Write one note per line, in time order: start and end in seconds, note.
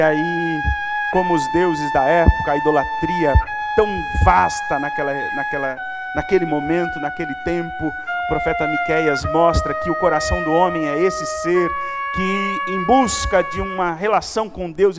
0.00 1.14 G#5
1.14 3.45 A5
3.45 5.76 G#5
5.76 8.06 F#5
8.06 9.22 F5
9.23 11.53 D#5
11.53 13.84 C#5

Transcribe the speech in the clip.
aí, como os deuses da época, a idolatria tão vasta naquela, naquela, naquele momento, naquele tempo, o profeta Miqueias mostra que o coração do homem é esse ser que, em busca de uma relação com Deus,